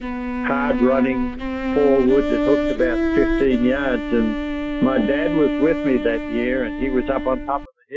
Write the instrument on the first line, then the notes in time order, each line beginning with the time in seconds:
viola
0.01 B3
1.38 C4
2.08 D4
2.78 E4
3.49 D4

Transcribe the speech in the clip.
hard running four wood that hooked about 15 yards. And my dad was with me that year and he was up on top of the